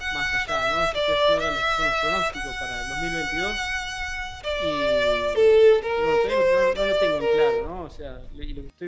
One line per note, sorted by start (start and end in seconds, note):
0.00 0.47 F#5
0.47 0.93 E5
0.94 1.39 D5
1.39 2.32 E5
2.33 4.43 F#5
4.43 5.35 D5
5.35 5.81 A4
5.82 6.28 A#4
6.28 6.75 C5
6.75 7.19 D5
7.19 7.66 A#4